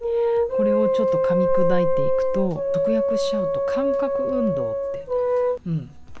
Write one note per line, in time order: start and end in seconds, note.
0.00 0.49 A#4
0.49 2.52 C5
2.54 5.07 C#5
5.07 5.57 B4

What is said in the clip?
これをちょっと噛み砕いていくと直訳しちゃうと感覚運動って、うん、